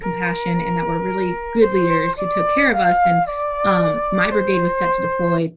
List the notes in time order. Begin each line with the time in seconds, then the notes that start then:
0.01 A#4
1.61 C5
2.16 D5
2.72 F5
3.26 D5
4.30 C5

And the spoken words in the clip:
compassion and that were really good leaders who took care of us. And um, my brigade was set to deploy